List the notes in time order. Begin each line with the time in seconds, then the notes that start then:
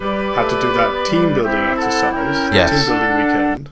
0.00 G3 G4 B4 D5
0.37 A3
0.70 B3
1.07 G3
1.43 C4 E4 G4 E5
1.75 A4 F#5
2.11 C#4 A#4 G5
2.50 A4
2.85 D4 F#5